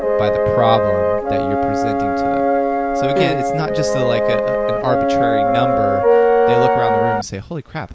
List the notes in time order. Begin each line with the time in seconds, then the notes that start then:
0.00 G#3 G#4 C5 D#5
1.21 C#4 C#5 F5
3.63 G#3 C5 D#5
4.82 C#4 C#5 F5
5.43 C4
6.02 A#3 A#4 F#5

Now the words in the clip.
by the problem that you're presenting to them. So again, mm. it's not just a, like a, an arbitrary number. They look around the room and say, "Holy crap!